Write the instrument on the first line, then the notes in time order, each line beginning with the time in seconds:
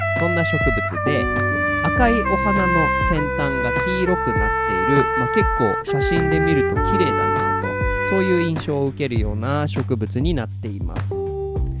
trumpet
0.00 E5
0.94 D5
2.24 C5
3.16 B4
4.05 A4
5.87 G4
6.75 A4
7.62 B4